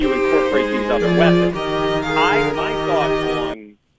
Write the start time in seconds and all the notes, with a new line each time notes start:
0.00 C4 D#4 G4 C5
0.25 A#3
0.51 G#3 G#4
0.99 F3 F4 D5
1.53 D#3 G4 A#4 D#5
2.01 G#4 F5
2.30 D3
2.54 D#3 G4 D#5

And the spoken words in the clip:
you incorporate these other weapons. I my thought on